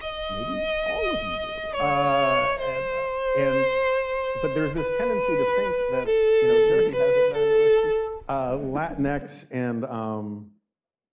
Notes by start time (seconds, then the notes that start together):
0.00 D#5
1.73 C#5
2.58 C5
4.76 B4
6.05 A4
6.92 B4
7.33 A4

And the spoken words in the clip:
maybe all of you do. Uh, and, uh, and but there's this tendency to think that you know You sure he hasn't been in the whiskey? uh, Latinx and um,